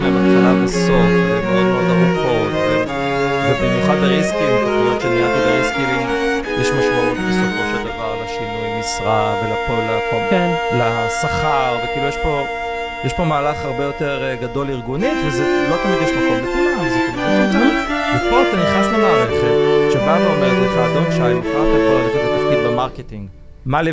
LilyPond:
<<
  \new Staff \with { instrumentName = "violin" } { \time 4/4 \tempo 4 = 84 fis'4 cis''2 dis''4 | f''4 dis''2 f''4~ | f''8 fis''8 gis''4 fis''4 f''4~ | f''1~ |
f''1~ | f''4 g''2 a''4 | g''4 f''4 e''4 d''4~ | d''2 cis''4 d''4 | }
  \new Staff \with { instrumentName = "violin" } { \time 4/4 cis'4 gis'4 ais'4. c''8 | cis''2 c''8 ais'8 c''4 | ais'4 gis'4 ais'2~ | ais'1~ |
ais'1~ | ais'4 c''2. | d''8 e''4 d''4 cis''8 a'4 | b'2 a'2 | }
  \new Staff \with { instrumentName = "viola" } { \time 4/4 ais4 cis'4 fis'2 | gis'4 ais'4 gis'8 fis'8 f'8 dis'8 | cis'4 dis'2 d'4~ | d'1~ |
d'1~ | d'4 e'8 f'8 g'8 e'8 f'8 e'8 | d'8 e'8 d'8 f'8 ais'8 a'8 fis'4 | g'4. fis'8 e'4 fis'4 | }
  \new Staff \with { instrumentName = "cello" } { \time 4/4 fis4 f4 fis8 f8 dis4 | cis4 fis4 gis4 a4 | ais4 b4 fis8 gis8 ais4~ | ais1~ |
ais1~ | ais4 c'8 d'8 e'8 c'8 f'4 | b8 cis'8 d'8 ais8 g8 a8 d4 | g8 fis8 e4 a4 d4 | }
>>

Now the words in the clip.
להם התחלה וסוף, והן מאוד מאוד ארוכות, והן- ובמיוחד ב reskilling, תוכניות שניהלתי ב reskilling, יש משמעות בסופו של דבר לשינוי משרה ולקום, כן. לשכר, וכאילו יש פה, יש פה מהלך הרבה יותר אה, גדול ארגונית, וזה לא תמיד יש מקום לכולם, וזה תמיד מצומצם. מהמם. ופה אתה נכנס למערכת שבאה ואומרת לך, אדון שי, מחר אתה יכול ללכת לתפקיד ב marketing. מה לי